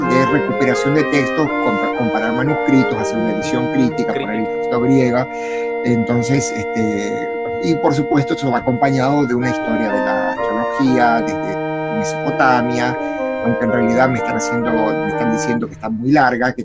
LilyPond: <<
  \new Staff \with { instrumentName = "trumpet" } { \time 4/4 \tempo 4 = 123 c''4 f''4 dis''4 f''4 | g''4 f''4 g''2 | f''1~ | f''1~ |
f''2.~ f''16 g''8.~ | g''16 a''4 ais''4 g''4.~ g''16~ | g''1 | f''2 g''2 | }
  \new Staff \with { instrumentName = "horn" } { \time 4/4 gis'8 ais'8 c''2 ais'4~ | ais'1~ | ais'1~ | ais'1~ |
ais'1~ | ais'16 c''4 d''4 ais'4.~ ais'16~ | ais'2. c''4~ | c''4 ais'2. | }
  \new Staff \with { instrumentName = "trombone" } { \time 4/4 f'4. gis'8 g'4 f'4 | dis'4 d'4 dis'2 | d'1~ | d'1~ |
d'2.~ d'16 dis'8.~ | dis'4~ dis'16 f'4 dis'4.~ dis'16~ | dis'1~ | dis'4 d'4 dis'4 d'4 | }
  \new Staff \with { instrumentName = "tuba" } { \time 4/4 f8 g8 gis8 ais8 c'4 d'4 | dis'4 ais8 gis8 g8 f8 dis4 | ais1~ | ais1~ |
ais2.~ ais16 dis'8 d'16~ | d'16 c'4 ais4 dis4.~ dis16~ | dis4~ dis16 dis'4~ dis'16 d'8 c'8 ais8 | gis8 f8 ais4 dis2 | }
>>